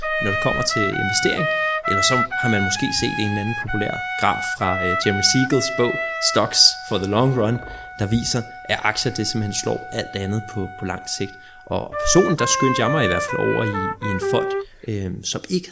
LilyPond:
\new Staff \with { instrumentName = "trumpet" } { \time 4/4 \tempo 4 = 131 dis''4. e''8 fis''4 dis''4 | e''4 fis''4 gis''2 | fis''2 e''4 fis''4 | e''2 fis''2~ |
fis''1~ | fis''1~ | fis''2 d''4 c''4 | d''4 b'4 a'8 b'8 g'4 | }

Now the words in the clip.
når det kommer til investering. Eller så har man måske set en eller anden populær graf fra uh, Jeremy Siegels bog, Stocks for the Long Run, der viser, at aktier det simpelthen slår alt andet på, på lang sigt. Og personen, der skyndte jeg mig i hvert fald over i, i en fond, øh, som ikke